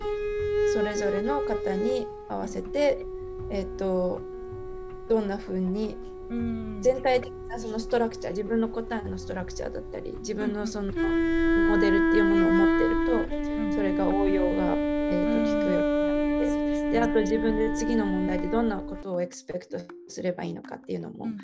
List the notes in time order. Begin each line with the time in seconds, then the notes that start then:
0.01 G#4
2.31 F#4
10.96 E4
13.29 D4